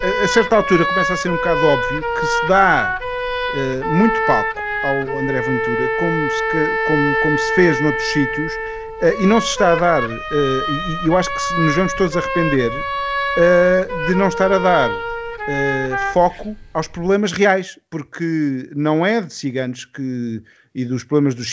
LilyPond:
\new Staff \with { instrumentName = "oboe" } { \time 4/4 \tempo 4 = 119 b'4 cis''4. b'4. | ais'4 fis'4 b'4. a'8~ | a'4 gis'4 a'2~ | a'1~ |
a'2 cis''4 b'8 cis''8 | dis''2 cis''2 | c''4 cis''2~ cis''8 b'8 | ais'2~ ais'8 gis'4 g'8 | }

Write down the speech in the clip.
a, a, certa altura começa a ser um bocado óbvio que se dá muito palco ao André Ventura, como se, como, como se fez noutros sítios, e não se está a dar, e, e, eu acho que nos vamos todos arrepender de não estar a dar Uh, foco aos problemas reais, porque não é de ciganos que e dos problemas dos